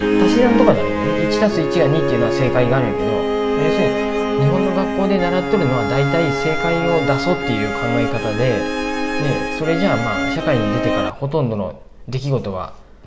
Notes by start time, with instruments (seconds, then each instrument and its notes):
0.00 cello G#2, viola C4, violin D#4 G#4
0.36 viola C#4, violin A#4
0.73 cello G#3, viola D#4, violin G#4 C5
1.49 cello C#3, viola F4, violin C#5
2.95 cello G#3, viola C4, violin D#5
5.18 cello C#3, viola C#4, violin F5
7.43 cello C#4
8.13 cello C4, viola D#4, violin G#5
9.61 cello C#4, viola C#4, violin F5
10.36 cello C4, viola D#4, violin D#5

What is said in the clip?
足し算とかなるんよね。1たす1が2っていうのは正解があるんやけど、まあ、要するに 日本の学校で習っとるのは大体正解を出そうっていう考え方で、ね、それじゃあまあ社会に出てからほとんどの出来事は